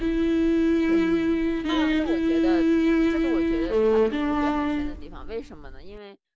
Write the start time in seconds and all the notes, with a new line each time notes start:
0.00 E4
1.64 D#4
2.06 E4
3.70 A3
4.11 D4